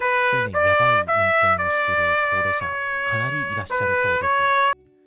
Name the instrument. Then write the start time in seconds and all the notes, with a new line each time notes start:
trumpet
0.00 B4
0.53 D5
1.07 E5
1.58 D5
2.60 C#5
3.70 B4
4.22 C#5